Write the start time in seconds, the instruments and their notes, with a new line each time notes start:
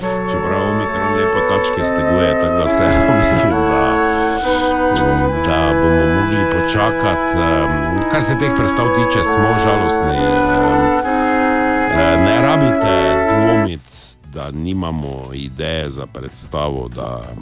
0.00 bassoon F#3, clarinet F#4, oboe A4, flute C#5
0.44 bassoon G#3
0.86 bassoon A3
1.32 bassoon B3
1.76 bassoon C4, flute D#5
2.63 bassoon C#4, clarinet E4, oboe G#4, flute E5
3.50 bassoon A3, oboe C#5, flute F#5
4.41 bassoon B3, clarinet D#4, oboe B4
5.28 bassoon E3, clarinet E4, flute G#5
7.07 bassoon E4
7.93 bassoon D#4
8.36 bassoon C#4, oboe C#5
8.81 bassoon B3
9.23 bassoon A3, flute F#5
10.13 bassoon B3, clarinet D4, oboe B4
10.59 oboe A4
11.03 bassoon C4, clarinet D#4, oboe G#4
11.90 bassoon C#4, clarinet E4, flute E5
12.79 clarinet F#4, oboe A4
13.23 clarinet E4